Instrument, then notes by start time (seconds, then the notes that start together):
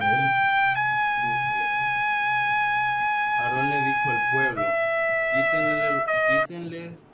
trumpet
0.00 G5
0.75 G#5
4.56 E5
6.07 D#5